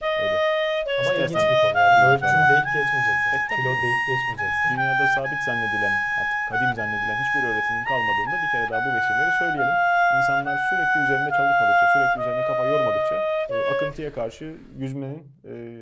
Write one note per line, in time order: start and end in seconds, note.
0.01 0.86 D#5
0.86 1.29 C#5
1.33 1.74 D#5
1.74 2.17 F5
2.21 2.64 F#5
2.64 3.48 G#5
3.48 4.35 A#5
4.37 4.76 G#5
4.76 5.19 G5
5.23 6.51 G#5
6.51 6.73 F#5
6.76 7.84 G#5
7.84 8.26 A#5
8.26 8.69 G#5
8.71 9.56 F#5
9.56 10.43 F5
10.44 11.30 F#5
11.30 12.16 F5
12.16 13.47 D#5
13.48 13.92 C#5